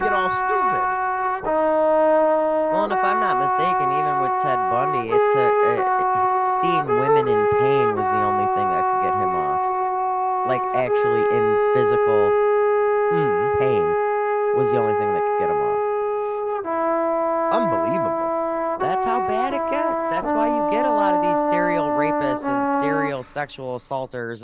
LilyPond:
\new Staff \with { instrumentName = "trombone" } { \time 4/4 \tempo 4 = 83 fis'2 dis'2 | fis'2. gis'4 | fis'4. gis'16 a'16 gis'4 fis'4~ | fis'2. gis'4~ |
gis'1~ | gis'2. e'4~ | e'2 fis'4 e'4 | d'2. cis'4 | }